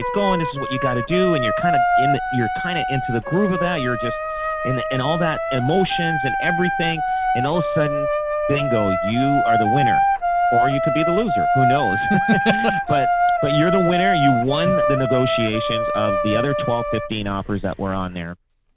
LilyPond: \new Staff \with { instrumentName = "flute" } { \time 4/4 \tempo 4 = 112 b'4 cis''4 dis''4 f''4 | fis''2 cis''4 dis''4~ | dis''2 e''8 fis''8 g''4~ | g''4 fis''4 d''2 |
e''4 f''4 g''4 f''4 | e''4 f''4 g''2 | f''4 e''4 f''4 d''4 | e''4 d''2. | }